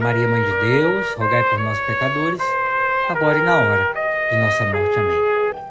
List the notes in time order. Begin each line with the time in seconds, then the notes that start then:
0.00 A#4
1.20 C5
1.57 C#5
2.38 C5
3.14 A#4
3.94 D#5
4.73 G#4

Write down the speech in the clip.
Maria, Mãe de Deus, rogai por nós, pecadores, agora e na hora de nossa morte. Amém.